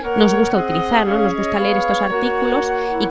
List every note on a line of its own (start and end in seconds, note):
0.00 0.53 A#3
0.00 0.52 A#4
0.00 0.54 C#5
0.00 1.06 F#5
0.53 1.04 C4
0.53 2.08 G#4
0.53 1.06 D#5
1.05 1.56 C#4
1.05 3.10 C#5
1.05 1.32 F5
1.34 1.56 D#5
1.56 2.09 B3
1.56 2.08 F5
2.09 3.10 A#3
2.09 2.86 F#4
2.09 3.10 F#5
2.90 3.10 E4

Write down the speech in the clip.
nos gusta utilizar, ¿no? Nos gusta leer estos artículos y